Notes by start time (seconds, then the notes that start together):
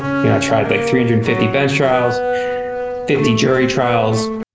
0.00 C#4
0.63 A#3
1.24 F#3
1.88 B3
3.16 A3
3.49 C4
3.80 B3
4.10 A3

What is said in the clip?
You know, I tried like 350 bench trials, 50 jury trials,